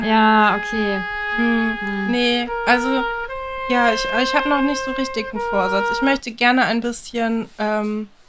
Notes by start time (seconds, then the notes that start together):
0.00 G#4
2.47 A#4
3.28 C5
5.34 A#4